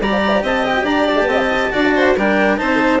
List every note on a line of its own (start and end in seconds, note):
0.00 0.42 G3
0.00 1.72 G4
0.00 0.42 D5
0.00 0.43 A#5
0.42 0.82 C4
0.42 0.84 D#5
0.42 0.65 A5
0.65 0.85 G5
0.82 1.25 D4
0.82 1.27 D5
0.82 1.06 A#5
1.07 2.14 A5
1.27 1.70 C4
1.27 1.72 D#5
1.72 2.16 D4
1.72 2.15 F#4
1.72 1.94 D5
1.95 2.16 C5
2.16 2.59 G3
2.16 2.57 D4
2.16 2.59 A#4
2.16 2.57 G5
2.57 2.99 C4
2.57 2.99 D#4
2.57 2.99 C5
2.57 2.99 A5